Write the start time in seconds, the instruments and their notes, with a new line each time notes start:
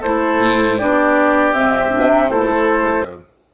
0.00 bassoon A3, clarinet E4, oboe A4, flute C5
0.77 bassoon B3, clarinet D4, oboe G4, flute D5
1.53 bassoon C4, clarinet C4, flute E5
1.90 clarinet D4
2.29 bassoon A3, clarinet E4, oboe A4, flute C5